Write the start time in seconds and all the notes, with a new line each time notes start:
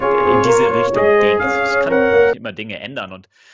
0.00 C#4 F4 G#4 C#5
0.25 C4
0.44 A#3 A#4
0.68 C#5
0.93 G#3 G#4 D#5
1.16 C5
1.39 C#4 C#5 F5
1.87 C4 A#4 F#5
2.11 A#3